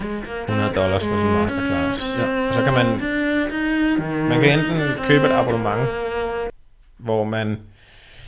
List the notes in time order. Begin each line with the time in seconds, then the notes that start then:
0.00 G#3
0.25 A#3
0.48 C4
0.77 A#3
1.00 G#3
1.48 C#4
1.99 C4
2.99 D4
3.50 D#4
3.98 D#3
4.49 D#4
4.77 D4
4.97 C4
5.51 A#3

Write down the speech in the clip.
100 dollars for sådan en masterclass. Ja. Og så kan man, man kan enten købe et abonnement, hvor man